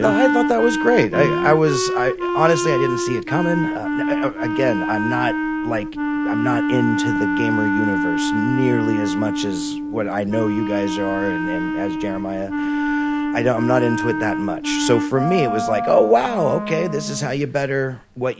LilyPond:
\new Staff \with { instrumentName = "clarinet" } { \time 4/4 \tempo 4 = 111 d'4 dis'4 f'4 fis'4 | f'2 dis'4 d'4 | dis'2. d'4~ | d'1~ |
d'2. dis'4~ | dis'2. d'4~ | d'4 dis'2 d'4 | ais2 gis2 | }